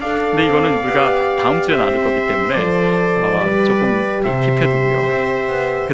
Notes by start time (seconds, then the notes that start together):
0.00 D4 A4 D5 F5
0.43 C4
0.83 B3 G4
1.69 C4 C5 E5
2.52 F3 A4 D5
3.39 G3 G4 B4
4.23 C3 C5 E5
5.09 C4
5.48 B3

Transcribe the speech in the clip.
근데 이거는 우리가 다음 주에 나눌 거기 때문에 어, 조금 그 킵해두고요. 그